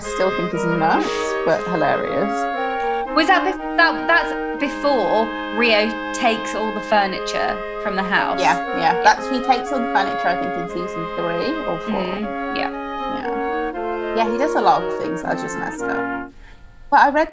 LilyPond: <<
  \new Staff \with { instrumentName = "flute" } { \time 4/4 \tempo 4 = 118 dis''1 | f''4 g''4 gis''4 g''4~ | g''4 gis''2.~ | gis''2 dis''2 |
f''4 fis''4 gis''8 fis''8 f''4~ | f''4 dis''2. | f''8 fis''8 gis''4 fis''4 f''8 dis''8 | cis''2 c''4 ais'4 | }
  \new Staff \with { instrumentName = "oboe" } { \time 4/4 c''4 ais'8 c''8 cis''4 c''4 | cis''2 c''4 ais'4~ | ais'4 c''2.~ | c''1 |
cis''2 dis''4 cis''4~ | cis''4 c''2. | cis''4 dis''4 cis''4 c''4 | ais'2 a'4 f'4 | }
  \new Staff \with { instrumentName = "clarinet" } { \time 4/4 gis'4 ais'4 gis'8 g'8 gis'4~ | gis'4 ais'4 dis'2~ | dis'1~ | dis'2 gis'2~ |
gis'4 ais'4 gis'2~ | gis'1~ | gis'2 cis'8 dis'8 f'4~ | f'4 fis'8 dis'8 c'8 cis'16 dis'16 cis'4 | }
  \new Staff \with { instrumentName = "bassoon" } { \time 4/4 gis4 g4 dis4 gis4 | cis'4 c'8 ais8 c'8 d'8 dis'4 | dis4 gis2.~ | gis1 |
cis'4 c'8 ais8 c'4 cis'4 | cis4 gis2. | cis'4. c'8 ais4 a4 | ais4 dis4 f4 ais,4 | }
>>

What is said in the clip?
still think is nuts but hilarious. Was that bef- that that's before Rio takes all the furniture from the house? Yeah, yeah. That's he takes all the furniture, I think, in season three or four. Mm, yeah. Yeah. Yeah, he does a lot of things that are just messed up. But I read